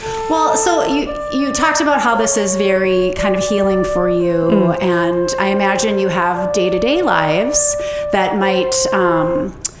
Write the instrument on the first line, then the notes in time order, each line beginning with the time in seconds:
horn
0.00 A4
1.06 D5
2.12 C#5
3.16 D5
4.20 C5
6.33 D5
8.40 C5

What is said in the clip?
Well, so you you talked about how this is very kind of healing for you, and I imagine you have day to day lives that might. Um,